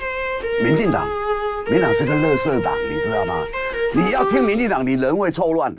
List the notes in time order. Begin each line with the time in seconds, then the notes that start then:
0.00 C5
0.42 A#4
0.84 G#4
1.66 A#4
2.07 C5
2.52 A#4
3.53 C5
3.73 A#4
3.95 G#4
4.17 G4